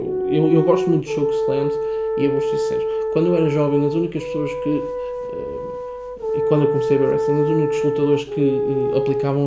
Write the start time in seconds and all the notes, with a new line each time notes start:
0.00 F#4
1.06 A4
4.16 B4
6.19 A4
8.27 G#4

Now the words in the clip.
eu, eu, eu gosto muito de choke slams e eu vou ser sincero. Quando eu era jovem, as únicas pessoas que ah, e quando eu comecei a ver wrestling, os únicos lutadores que aplicavam